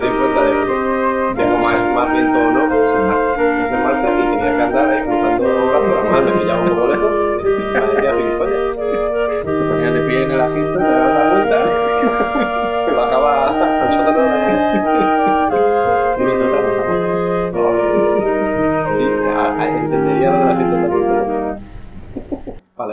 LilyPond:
<<
  \new Staff \with { instrumentName = "flute" } { \time 4/4 \tempo 4 = 89 dis''2 f''4 g''4 | f''2. g''8 f''8 | dis''2 d''4 dis''4~ | dis''4 d''4 dis''2 |
g''4 f''2. | g''4 gis''4 g''4 f''4 | dis''2 d''4 dis''4 | c''4 ais'4 gis'4 ais'4 | }
  \new Staff \with { instrumentName = "flute" } { \time 4/4 ais'4 c''4 ais'2 | c''4 ais'2. | c''2 ais'2~ | ais'1 |
dis''4 d''2. | dis''2~ dis''8 d''8 c''4~ | c''2 ais'2~ | ais'8 gis'4 g'4 f'4 dis'8 | }
  \new Staff \with { instrumentName = "clarinet" } { \time 4/4 g'2 f'4 dis'4~ | dis'4 d'8 dis'8 f'8 d'8 dis'8 f'8 | g'4 f'2 g'4 | f'8 g'8 gis'8 ais'16 gis'16 g'2 |
ais'1~ | ais'4 c''4 ais'4 gis'4 | g'4 gis'4 f'4 dis'4~ | dis'4. cis'8 c'4 ais4 | }
  \new Staff \with { instrumentName = "tuba" } { \time 4/4 dis'8 d'8 c'4 d'4 dis'4 | a4 ais8 c'8 d'8 ais8 dis'8 d'8 | c'8 ais8 gis8 f8 ais8 gis8 g8 gis8 | ais2 dis2 |
dis'4 ais2. | dis'8 d'8 c'8 d'8 dis'4 gis8 ais8 | c'8 gis8 f4 ais8 gis8 g8 dis8 | gis4 dis4 f4 g4 | }
>>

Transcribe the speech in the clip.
doy cuenta de que tengo Ya, más, más viento o no, Es en marcha. es en marcha y tenía que andar ahí cruzando brazos, además me pillaba un poco lejos y, y parecía gilipollas. Te ponías de pie en el asiento, te dabas la vuelta. Me bajaba al sótano de... Tiene sótano esa moto, ¿no? Probablemente. Sí, a- a- entendería lo del asiento tan incómodo. Para